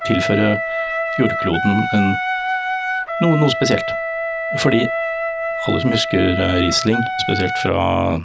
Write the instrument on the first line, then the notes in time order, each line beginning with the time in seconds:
trumpet
0.00 E5
1.52 F#5
3.07 E5
6.91 F#5